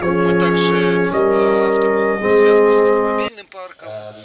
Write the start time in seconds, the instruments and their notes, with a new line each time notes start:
0.00 tuba F3, trombone C#4, horn G#4, trumpet C#5
1.12 tuba G3, horn A#4, trumpet D#5
2.18 tuba G#3, trombone C4, horn G#4